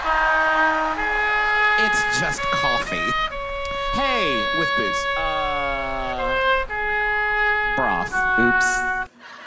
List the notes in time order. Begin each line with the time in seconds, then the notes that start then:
0.03 D#4
0.97 G#4
2.37 C#5
2.85 D#5
3.30 C#5
6.17 C5
6.69 G#4
8.11 F#4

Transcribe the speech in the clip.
It's just coffee Hey, with booze. uh, broth. Oops.